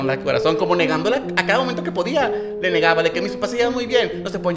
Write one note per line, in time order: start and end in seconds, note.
0.00 0.24 G3
0.31 0.78 A3
0.78 1.22 C4
1.22 2.17 F3
2.20 2.67 G#3
2.67 3.12 A3
3.12 3.60 B3
3.61 3.85 C4
3.89 4.11 A3
4.11 4.55 F3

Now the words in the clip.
un corazón, como negándola a cada momento que podía. Le negaba de que mis papás se llevan muy bien, no se pueden